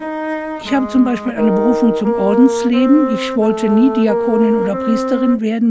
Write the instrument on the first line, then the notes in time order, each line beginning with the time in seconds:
bassoon
0.00 D#4
0.64 G#3
1.35 D#3
2.03 A#3
2.72 C4
3.40 A3
4.06 A#3
4.70 C4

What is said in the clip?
ich habe zum Beispiel eine Berufung zum Ordensleben. Ich wollte nie Diakonin oder Priesterin werden.